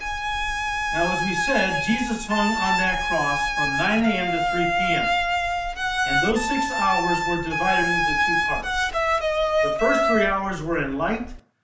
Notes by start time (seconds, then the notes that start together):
0.00 G#5
2.29 A5
2.86 G#5
4.04 F5
5.75 F#5
6.35 A5
7.50 G#5
8.62 F#5
8.93 E5
9.20 D#5
9.78 E5